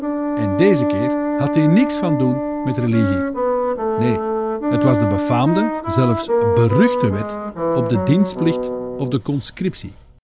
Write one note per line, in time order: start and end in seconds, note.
0.00 2.90 D4
2.90 3.32 C#4
3.34 3.76 B3
3.76 4.59 A3
4.59 5.43 D4
5.44 5.83 D#4
5.83 6.25 E4
6.27 6.67 A#3
6.67 7.09 B3
7.09 7.51 G#3
7.55 7.92 E3
7.92 8.32 F#3
8.32 9.15 B2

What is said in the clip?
En deze keer had hij niks van doen met religie. Nee, het was de befaamde, zelfs beruchte wet op de dienstplicht of de conscriptie,